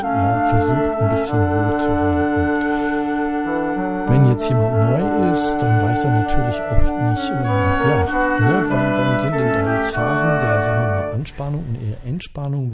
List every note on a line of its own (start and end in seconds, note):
0.00 1.26 A3
0.00 0.32 C#4
0.00 7.42 A4
0.00 0.64 F5
0.32 0.94 D4
0.66 1.26 E5
0.96 1.27 C#4
1.26 3.43 D3
1.26 4.67 D4
1.26 4.35 F#5
3.44 3.74 E3
3.74 4.05 F#3
4.05 4.36 G3
4.36 4.96 A3
4.36 4.97 E5
4.67 4.98 C#4
4.96 6.20 D3
4.96 7.45 D4
4.96 6.51 F#5
6.23 7.14 D4
6.51 6.82 E5
6.84 8.68 F#5
7.14 7.45 C#4
7.42 7.77 B3
7.42 8.05 C#4
7.42 8.04 C#5
7.78 8.09 A#3
8.05 8.38 B3
8.05 9.29 D4
8.05 8.68 F#4
8.38 8.67 A3
8.67 9.29 G3
8.67 9.31 B4
8.67 9.91 E5
9.30 9.93 A3
9.30 9.89 C#4
9.30 9.62 A4
9.65 9.92 G4
9.89 11.17 D3
9.89 11.12 A3
9.89 11.15 F#4
9.96 11.19 D5